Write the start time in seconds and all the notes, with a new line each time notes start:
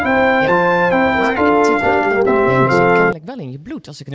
0.00 C4 E4 C5 G5
0.47 F3 F4 A5
0.90 C4 E4 G5
1.15 A#4
1.35 D4 F4 A4 F5
1.82 A#3 D4 G4
2.00 G3
2.14 A#3
2.25 C4 E5
2.46 C3
2.68 F3 A4 F5